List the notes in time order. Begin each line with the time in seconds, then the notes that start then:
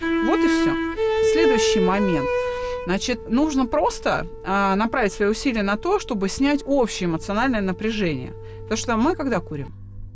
0.00 E4
0.96 A4
1.94 B4
2.91 A4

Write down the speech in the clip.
Вот и все. Следующий момент. Значит, нужно просто а, направить свои усилия на то, чтобы снять общее эмоциональное напряжение. Потому что мы когда курим?